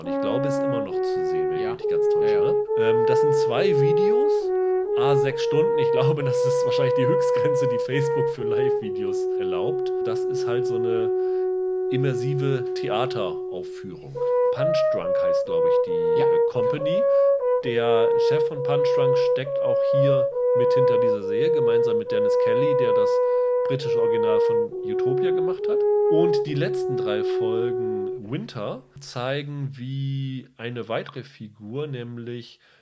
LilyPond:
\new Staff \with { instrumentName = "horn" } { \time 4/4 \tempo 4 = 68 cis'4 fis'4 gis'4 a'4 | gis'4 fis'8 gis'8 ais'4 b'4~ | b'4 ais'8 gis'8 fis'2~ | fis'1 |
b'8 dis''8 cis''8 b'8 ais'8. b'16 cis''8. b'16 | ais'4 b'4 cis''4 b'4 | ais'4 b'2 ais'4 | fis'4 gis'4 fis'2 | }